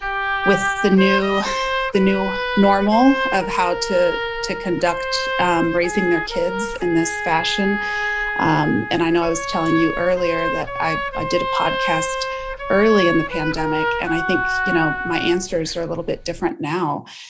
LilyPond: \new Staff \with { instrumentName = "oboe" } { \time 4/4 \tempo 4 = 124 g'2 c''8 dis''8 c''4 | b'2 c''4 ais'4~ | ais'2 c''2 | gis'4 ais'4 gis'2~ |
gis'2. cis''4~ | cis''4 c''4 cis''4 c''4~ | c''2 cis''4. b'8 | ais'4 fis'2. | }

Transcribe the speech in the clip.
with the new the new normal of how to to conduct um, raising their kids in this fashion. Um, and I know I was telling you earlier that I, I did a podcast early in the pandemic, and I think you know my answers are a little bit different now